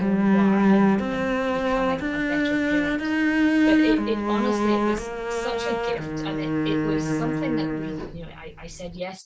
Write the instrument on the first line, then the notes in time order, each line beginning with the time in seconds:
cello
0.00 G3
0.99 C4
2.00 D4
2.99 D#4
3.98 G#3
4.98 A#3
5.98 D#3